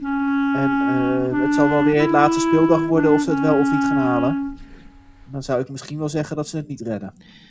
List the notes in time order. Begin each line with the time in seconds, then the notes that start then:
0.00 C#4
1.29 D4
1.95 E4
2.93 D4
3.23 C#4